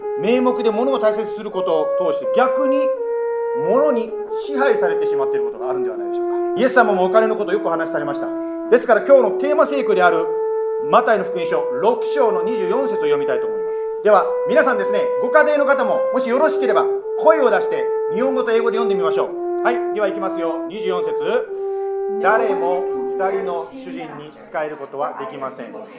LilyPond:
\new Staff \with { instrumentName = "horn" } { \time 4/4 \tempo 4 = 81 gis'2 cis''4 c''4 | ais'4. gis'16 a'16 gis'4. fis'8 | f'4 fis'4 e'2 | fis'4 a'2 b'4 |
a'2. b'4~ | b'4 c''4 g'4 a'4~ | a'4 g'4 f'4 e'4 | a'4 g'2. | }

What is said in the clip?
名目で物を大切にすることを通して逆に物に支配されてしまっていることがあるんではないでしょうか。イエス様もお金のことをよくお話しされました。ですから今日のテーマ聖句である マタイの福音書6章の24節を読みたいと思います。では皆さんですねご家庭の方ももしよろしければ声を出して日本語と英語で読んでみましょう。はいではいきますよ。24節。誰も2人の主人に仕えることはできません。